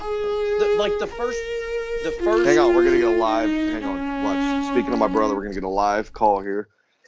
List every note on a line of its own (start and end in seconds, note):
0.00 1.08 G#4
1.11 2.19 A#4
2.19 3.25 F4
3.25 3.79 D#4
3.80 5.43 C#4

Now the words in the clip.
No. The, like the first, the first. Hang on, we're gonna get a live. Hang on, watch. Speaking of my brother, we're gonna get a live call here.